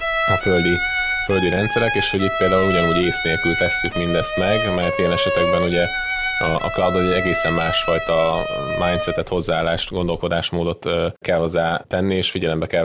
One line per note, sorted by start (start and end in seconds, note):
0.00 0.40 E5
0.40 1.28 F#5
1.30 2.18 G#5
2.18 3.02 E5
3.02 3.91 F#5
3.91 4.80 D#5
4.80 5.69 C#5
5.69 6.57 F#5
6.59 8.33 E5
8.33 9.21 D#5